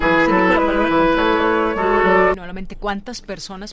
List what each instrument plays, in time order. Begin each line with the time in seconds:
0.00 bassoon E3, clarinet E4, oboe G#4, flute B4
0.29 bassoon F#3, oboe A4
0.57 bassoon G#3, oboe B4
0.89 bassoon E3
1.15 bassoon A3, flute C#5
1.74 bassoon G#3, clarinet F#4, oboe A4
2.03 bassoon F#3, flute D5